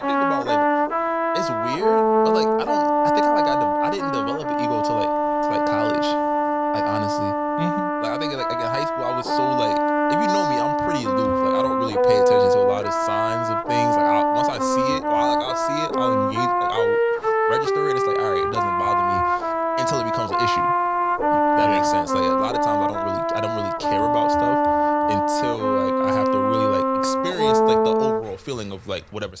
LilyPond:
\new Staff \with { instrumentName = "trombone" } { \time 4/4 \tempo 4 = 68 cis'8 d'8 e'4 a4 d'4~ | d'8 cis'8 d'2.~ | d'4. e'4 d'4.~ | d'8 c'4 b4 e'4 d'8~ |
d'8 c'8 d'8 e'8 c'8 f'8 ais'8 a'8 | g'4 f'4 e'4 f'4 | d'4 c'8 d'8 e'4 d'4~ | d'4 c'2 a4 | }